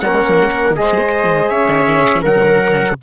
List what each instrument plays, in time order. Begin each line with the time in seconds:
0.00 bassoon A#3, trombone C#4, viola A#4, trumpet F#5
0.75 bassoon G#3, trombone G#4, viola C5, trumpet D#5
1.48 bassoon C#4, viola C#5, trumpet E5
2.21 bassoon F#3, viola A#4, trombone A#4, trumpet F#5